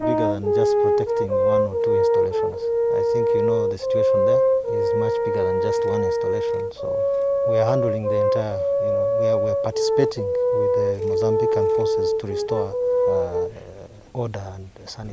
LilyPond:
\new Staff \with { instrumentName = "horn" } { \time 4/4 \tempo 4 = 142 dis'4 gis'4. ais'8 c''4 | ais'4. a'8 ais'2~ | ais'4 c''2 ais'4~ | ais'1 |
cis''2. c''4 | cis''2. a'4 | b'2 a'2~ | a'4 gis'8 a'8 b'4. a'8 | }